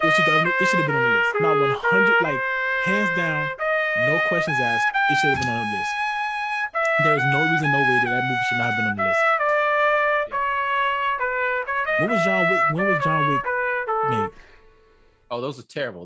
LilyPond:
\new Staff \with { instrumentName = "trumpet" } { \time 4/4 \tempo 4 = 134 dis''4 c''4 ais'4 gis'4 | ais'4 c''2. | dis''2 gis''4 g''4 | gis''2. e''4 |
fis''4 gis''4 fis''2 | e''4 d''2 cis''4~ | cis''4 b'4 cis''8 dis''8 e''4~ | e''8 d''8 cis''4 b'4 a'4 | }